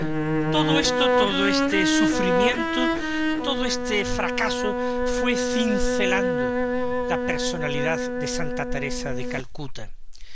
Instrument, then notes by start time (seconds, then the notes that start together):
cello
0.00 D#3
0.83 B3
1.30 C#4
1.70 D#4
2.11 B3
2.56 E4
2.98 D#4
3.39 B3